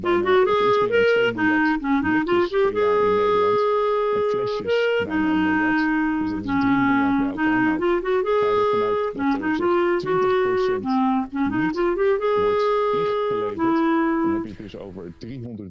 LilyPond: \new Staff \with { instrumentName = "clarinet" } { \time 4/4 \tempo 4 = 133 f'8 fis'8 gis'4 ais'4 dis'4 | cis'8 dis'8 f'8 g'8 gis'2~ | gis'2~ gis'16 ais'4 dis'8.~ | dis'2~ dis'16 cis'4.~ cis'16~ |
cis'16 dis'4 f'8 fis'8 gis'4.~ gis'16~ | gis'16 cis'8 dis'8 f'4 fis'4.~ fis'16 | c'4 cis'8 dis'8 f'8 g'8 gis'4~ | gis'2 e'2 | }